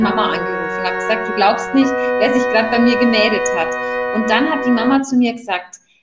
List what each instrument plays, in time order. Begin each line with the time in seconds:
0.00 tuba F#3, trombone F#4, horn A#4, trumpet C#5
1.79 tuba B3, horn B4, trumpet D#5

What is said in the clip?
Mama angerufen und habe gesagt, du glaubst nicht, wer sich gerade bei mir gemeldet hat. Und dann hat die Mama zu mir gesagt,